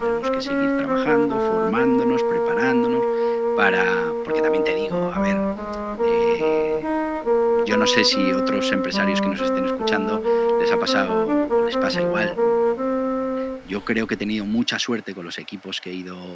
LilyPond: \new Staff \with { instrumentName = "bassoon" } { \time 4/4 \tempo 4 = 141 ais8 c'8 cis'4 c'8 ais8 a4 | ais1~ | ais2 dis4. f8 | g4 gis4 ais4 dis4 |
dis'4 ais4 b4 c'4~ | c'4 g4 c'4 a4 | ais4. c'8 a8 d'8 ais8 c'8 | f4 ais4 c'2 | }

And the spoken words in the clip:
Tenemos que seguir trabajando, formándonos, preparándonos para, porque también te digo, a ver, eh, yo no sé si otros empresarios que nos estén escuchando les ha pasado o les pasa igual. Yo creo que he tenido mucha suerte con los equipos que he ido